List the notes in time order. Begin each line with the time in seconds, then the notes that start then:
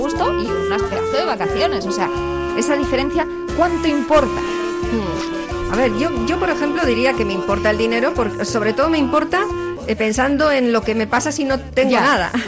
0.02 E4
0.22 F4
0.45 G4
0.90 A4
1.37 G4
1.83 F4
3.64 E4
4.09 F4
5.01 E4
5.48 F4
8.84 E4
9.32 F4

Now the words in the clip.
gusto, y unas pedazo de vacaciones. O sea, esa diferencia, ¿cuánto importa? Hmm. A ver, yo, yo por ejemplo diría que me importa el dinero, porque sobre todo me importa eh, pensando en lo que me pasa si no tengo Ya, nada,